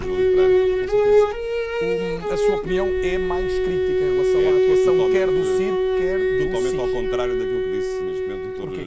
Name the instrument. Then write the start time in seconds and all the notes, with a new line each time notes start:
viola
0.02 F#4
0.87 G#4
1.31 A#4
2.19 G#4
2.66 F#4